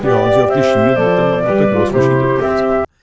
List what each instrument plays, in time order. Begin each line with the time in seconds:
0.00 double bass B3, saxophone G4, clarinet D5, flute D5
0.48 double bass C4, clarinet C5, flute E5
0.95 double bass F3, saxophone A4, flute D5
1.43 double bass G3, saxophone G4, clarinet B4
1.69 saxophone F4
1.91 double bass C3, saxophone E4, clarinet G4, flute C5
2.40 saxophone C4, double bass C4, flute E5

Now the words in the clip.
die hauen sich auf die Ski und mit der Motocross-Maschine durch die Eisbahn.